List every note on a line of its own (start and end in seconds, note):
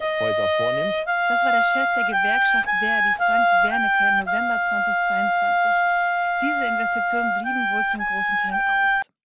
0.00 1.06 D#5
1.06 2.11 F5
2.11 2.64 G5
2.65 3.18 G#5
3.18 3.70 F5
3.70 4.23 G5
4.25 7.43 F5
7.43 7.96 G5
7.98 8.51 G#5
8.51 9.02 G5